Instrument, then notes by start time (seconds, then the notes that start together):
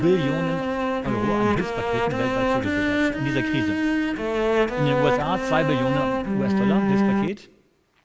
cello
0.00 C4
1.06 G#3
1.59 A#3
2.11 C4
2.63 D4
3.13 D#4
4.17 A3
4.68 B3
5.21 C4
6.24 G3